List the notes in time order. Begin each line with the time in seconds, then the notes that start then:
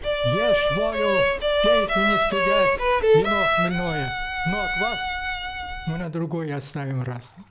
0.03 D5
0.92 C#5
1.41 D5
1.88 E5
2.31 C#5
2.78 B4
3.01 A4
3.24 E5
3.70 F#5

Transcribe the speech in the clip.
ешь волю, пей ты не стыдясь, вино хмельное, но а квас мы на другой оставим раз.